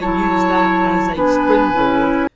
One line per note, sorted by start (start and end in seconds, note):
0.00 1.14 F#3
0.00 1.15 E4
0.00 1.15 C#5
0.00 1.16 A5
1.14 1.72 B3
1.14 1.73 D4
1.14 2.27 B4
1.14 2.27 G#5
1.73 2.27 C#4
1.73 2.27 E4